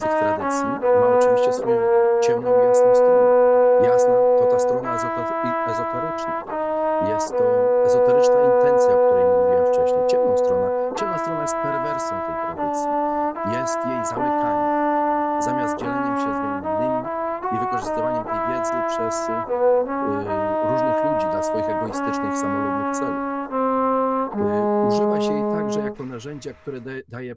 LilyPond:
\new Staff \with { instrumentName = "trombone" } { \time 4/4 \tempo 4 = 74 dis'8 cis'8 b4 ais4 b4~ | b2 e'2 | dis'4 b2.~ | b4. e'2 d'8~ |
d'8 e'4 d'2 cis'8~ | cis'8 dis'8 e'8 fis'8 dis'8 e'4. | b8 cis'8 dis'2 cis'4~ | cis'4 c'4 gis2 | }